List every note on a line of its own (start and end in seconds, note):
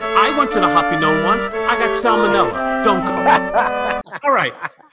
0.00 0.49 A3
0.00 1.01 A4
0.00 0.46 C#5
0.00 0.50 E5
0.49 0.99 D4
0.49 1.50 D5
0.49 1.00 F5
0.99 1.50 G3
0.99 1.51 A#4
0.99 2.01 E5
1.51 2.02 A3
1.51 1.76 A4
1.51 2.02 C#5
1.78 2.03 G4
2.01 2.52 A#3
2.01 2.51 F4
2.01 2.40 A#4
2.01 2.51 D5
2.41 2.53 A4
2.51 3.52 C4
2.51 3.02 C4
2.51 3.01 G4
2.51 3.05 E5
3.01 3.52 F#3
3.01 3.51 A4
3.01 4.01 D5
3.53 4.01 G#3
3.53 4.01 B3
3.53 4.01 B4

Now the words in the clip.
I went to the Hoppy Gnome once. I got salmonella. Don't go. All right.